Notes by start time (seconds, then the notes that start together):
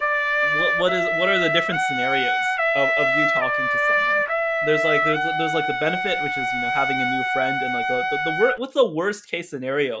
0.00 D5
0.87 E5
1.72 F#5
2.58 E5
3.41 D5
4.28 E5
5.13 F#5